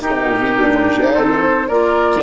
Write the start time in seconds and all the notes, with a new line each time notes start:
0.00 D#4 G4 A#4
0.58 D4
1.13 C4 A4 C5
1.67 A#3 F4 A#4 D5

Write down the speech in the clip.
estão ouvindo o Evangelho, que